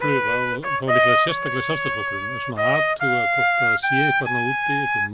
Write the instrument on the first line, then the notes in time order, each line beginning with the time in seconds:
trumpet
0.00 B4
0.63 C#5
0.87 D#5
1.28 C#5
2.56 D#5
2.99 F5
3.81 G5
4.25 G#5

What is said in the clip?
pröfa og þá er líklega sérstaklega sjálfstæðarflokkurinn er svona aðtuga hvort að sé eitthvað náðu úti, eitthvað